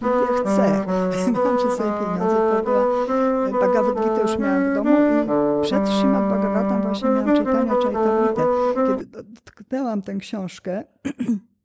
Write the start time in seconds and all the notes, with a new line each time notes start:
0.01 B3
0.44 G3
0.86 F#3
1.33 B3
1.77 G#3
2.19 A3
2.64 B3
3.07 C4
3.51 B3
3.94 A3
4.38 C#4
4.83 D4
5.26 D3
5.70 G3
7.00 C4
7.25 D4
7.44 C4
7.68 B3
7.93 A3
8.34 B3
8.74 C4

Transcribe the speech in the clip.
Mówię, chcę. miałam przy sobie pieniądze i to była, Bhagavad Gita już miałam w domu i przed Srimad Bhagavatam właśnie miałam czytania Chaitamrita. Kiedy dotknęłam tę książkę,